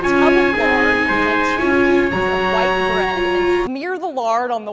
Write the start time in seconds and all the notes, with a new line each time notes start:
0.00 C#4 F4 C#5 G#5
0.52 C4 D#4 G#4
1.08 G#3 C5
1.58 C#4 F4 C#5
2.11 F#3 F#4 A#5
3.14 F4